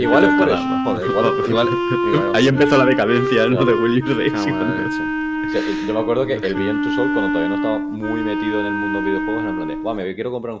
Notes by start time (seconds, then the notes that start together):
0.02 D4
0.49 C4
1.00 G4
1.50 F4
2.52 D4
3.03 G4
3.53 F4
3.97 D#4
6.51 D4
7.98 D#4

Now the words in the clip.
Igual es por eso. Joder, Igual- igual, igual- Ahí empezó la decadencia ¿no? Claro. de la leche. O sea, yo me acuerdo que el Beyond Two Soul, cuando todavía no estaba muy metido en el mundo de videojuegos, era en plan de, "Guau, me quiero comprar un